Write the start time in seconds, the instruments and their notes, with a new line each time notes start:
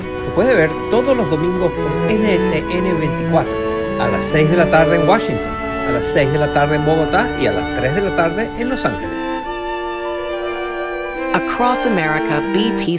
0.00 cello B2, viola D#4, violin F#4 B4
1.74 cello E3, viola E4, violin G#4
2.14 cello F#3, violin A4
2.57 cello G#3, violin B4
3.01 cello E3
3.42 cello A3, violin A4 C#5
3.87 cello G3
4.27 cello F#3, viola D4, violin D5
4.75 cello D3
5.17 cello A3, violin E5
5.60 viola C#4
6.01 cello D3, viola D4, violin F#5
8.58 cello D4, violin A5
9.00 cello C4, viola E4
9.42 cello A#3, viola F4, violin D5
10.30 violin G5
11.15 cello C4, viola E4, violin C5
11.59 cello A#3, viola D4
12.00 cello A3, viola E4, violin A#4
12.45 cello G3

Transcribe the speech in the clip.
Lo puede ver todos los domingos por NTN 24, a las 6 de la tarde en Washington, a las 6 de la tarde en Bogotá y a las 3 de la tarde en Los Ángeles. Across America, BP